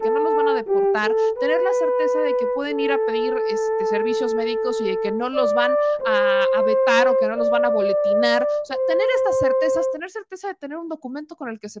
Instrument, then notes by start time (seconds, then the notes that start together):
horn
0.00 A4
0.66 G4
1.02 A4
1.36 B4
2.66 A4
5.32 D5
5.99 C5
7.35 D5
8.69 C5